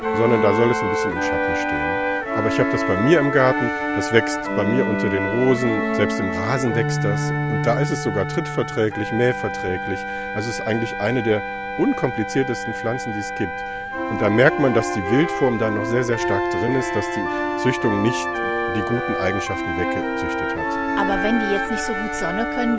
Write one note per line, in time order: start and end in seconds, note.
0.00 1.11 A3
0.00 1.12 A4
0.00 1.10 C5
0.00 1.13 F#5
1.10 2.23 B3
1.10 2.23 D4
1.10 2.21 B4
1.10 2.25 G5
2.21 3.34 C#4
2.21 3.33 E4
2.21 4.43 A4
2.21 3.36 E5
3.33 5.55 D4
3.33 4.46 D4
3.33 4.44 F#5
4.44 5.53 G3
4.44 5.56 B4
4.44 6.65 E5
5.53 6.64 A3
5.53 6.68 C#4
5.53 8.90 A4
6.65 8.91 D3
6.65 13.90 D4
6.65 8.87 F#5
8.89 13.91 G3
8.89 13.91 B4
8.89 16.11 G5
13.90 14.46 C4
13.90 14.43 E4
13.90 17.24 C5
14.43 15.01 D4
14.43 14.98 F4
15.00 15.53 E4
15.00 15.56 G4
15.53 16.08 C4
15.53 16.11 E4
16.11 16.66 F4
16.11 19.47 F4
16.11 18.33 A5
16.69 17.24 E4
17.24 17.78 D4
17.24 19.46 D5
17.78 18.33 C4
18.33 18.89 A#3
18.33 20.55 G5
18.93 19.47 B3
19.46 20.58 C4
19.46 21.68 E4
19.46 20.01 C5
20.02 20.57 A#4
20.57 21.66 C#4
20.57 22.78 A4
20.57 21.11 A5
21.11 21.66 G5
21.66 22.77 D4
21.66 22.78 D4
21.66 22.78 F#5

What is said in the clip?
sondern da soll es ein bisschen im Schatten stehen. Aber ich habe das bei mir im Garten, das wächst bei mir unter den Rosen, selbst im Rasen wächst das. Und da ist es sogar trittverträglich, mähverträglich. Also es ist eigentlich eine der unkompliziertesten Pflanzen, die es gibt. Und da merkt man, dass die Wildform da noch sehr, sehr stark drin ist, dass die Züchtung nicht die guten Eigenschaften weggezüchtet hat. Aber wenn die jetzt nicht so gut Sonne können,